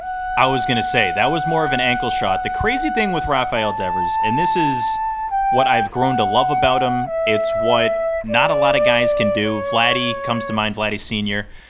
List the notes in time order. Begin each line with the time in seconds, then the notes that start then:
0.00 F#5
3.54 A5
5.30 G5
5.93 F#5
7.05 E5
8.28 D5
9.42 C#5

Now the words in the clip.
I was to say that was more of an ankle shot. The crazy thing with Rafael Devers, and this is what I've grown to love about him, it's what not a lot of guys can do. Vladdy comes to mind, Vladdy Sr.